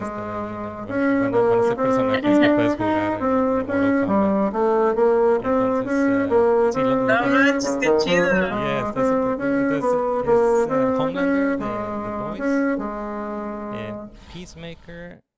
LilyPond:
\new Staff \with { instrumentName = "bassoon" } { \time 4/4 \tempo 4 = 136 gis2 cis'4 ais4 | c'4 d'4~ d'16 dis'4 c'8.~ | c'16 cis'4 g4 a4 ais8.~ | ais16 c'4 cis'4 ais4 c'8.~ |
c'16 cis'4 cis8 dis8 f8 fis8 gis8.~ | gis16 c'4 cis'4 b4 ais8.~ | ais16 c'4 cis'4 gis4.~ gis16 | cis'4 gis2. | }